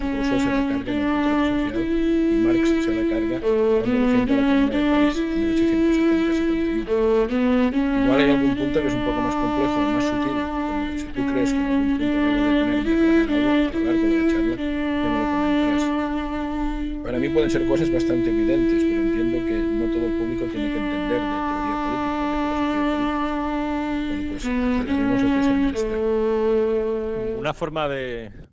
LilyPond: \new Staff \with { instrumentName = "viola" } { \time 4/4 \tempo 4 = 70 cis'4 d'4 e'2 | a8 b8 cis'8 d'8 e'2 | a8 b8 cis'4 d'2~ | d'4 cis'4 d'4 e'8 d'8 |
e'4 d'2. | e'1 | d'1~ | d'8 b8 cis'4 a2 | }